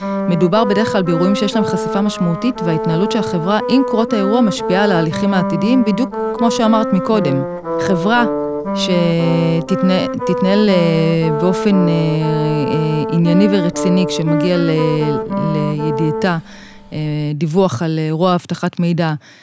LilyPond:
\new Staff \with { instrumentName = "bassoon" } { \time 4/4 \tempo 4 = 118 g4 b4 c'4 a4 | gis4 a2 b4 | c'4 a4 g2 | a8 b8 c'4 f4 e4 |
d4 g4 c4 c'4 | b4 g4 a4 d4 | a2 d'4 d4 | d'8 cis'8 b8 a8 g4 a4 | }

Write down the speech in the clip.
מדובר בדרך כלל באירועים שיש להם חשיפה משמעותית וההתנהלות של החברה עם קרות האירוע משפיעה על ההליכים העתידיים, בדיוק כמו שאמרת מקודם. חברה שתתנהל אה, באופן אה, אה, ענייני ורציני כשמגיע לידיעתה דיווח על אירוע אבטחת מידע,